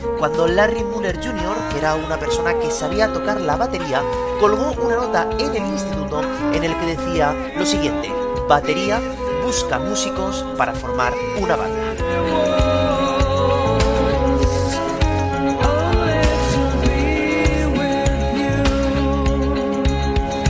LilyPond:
\new Staff \with { instrumentName = "bassoon" } { \time 4/4 \tempo 4 = 108 ais2 dis'2 | ais4 c'2 b4 | c'8 ais8 a4 g4 c'8 d'8 | e'8 c'4 d'4 b4 c'8~ |
c'8 b4 c'2 b8~ | b8 a4 b4 c'4. | b8 a4 b4 e'8 dis'8 cis'8 | b8 a8 b4 b,4 e4 | }